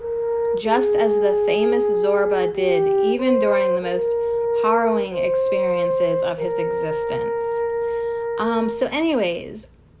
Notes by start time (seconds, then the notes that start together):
0.00 A#4
0.63 G#4
2.54 G4
3.17 C5
3.82 A#4
5.11 C5
6.37 A#4